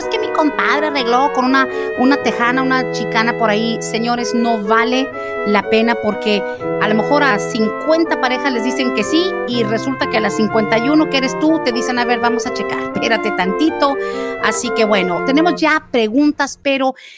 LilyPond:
<<
  \new Staff \with { instrumentName = "trumpet" } { \time 4/4 \tempo 4 = 123 b'2 cis''4 dis''4~ | dis''4 e''2.~ | e''8 b'4 cis''8 dis''8 e''4 fis''8~ | fis''4. e''2~ e''8~ |
e''8 d''4 e''4 d''4 c''8~ | c''4. f''4 c''4 d''8~ | d''4. e''4 f''4 c''8 | g''8 d''8 e''4 f''4. dis''8 | }
  \new Staff \with { instrumentName = "horn" } { \time 4/4 fis'4 gis'4 ais'4 fis'4 | b'8 a'8 gis'2.~ | gis'8 b'4 a'4 gis'4 cis''8~ | cis''8 b'4 gis'2 a'8~ |
a'4 g'4. f'4 e'8~ | e'8 a'4 ais'4 a'8 g'8 f'8~ | f'8 ais'8 a'8 g'4 f'4.~ | f'8 ais'4 a'16 g'16 c''8 ais'8 a'4 | }
  \new Staff \with { instrumentName = "trombone" } { \time 4/4 dis'4. e'4 fis'8 dis'8 cis'8 | b1~ | b8 e'2.~ e'8~ | e'8 dis'4 b2 c'8~ |
c'8 d'4. c'4 b8 c'8~ | c'8 f'2~ f'8 dis'8 d'8 | c'8 ais4 c'4. f'8 c'8 | d'8 g'4 e'8 c'4 f'4 | }
  \new Staff \with { instrumentName = "tuba" } { \time 4/4 b8 ais8 gis4 fis4 b8 a8 | gis8 fis8 e2.~ | e8 gis4 a8 b8 cis'8 b8 a8~ | a8 b4 e2 a8~ |
a8 b4 c'4 g4 c8~ | c8 f8 dis8 d8 dis8 f4 ais8 | a8 g8 a8 ais8 c'8 d'4 a8 | ais8 g8 c'8 ais8 a4 f4 | }
>>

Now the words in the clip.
es que mi compadre arregló con una, una tejana, una chicana por ahí. Señores, no vale la pena porque a lo mejor a 50 parejas les dicen que sí y resulta que a las 51 que eres tú te dicen, a ver, vamos a checar, espérate tantito. Así que bueno, tenemos ya preguntas, pero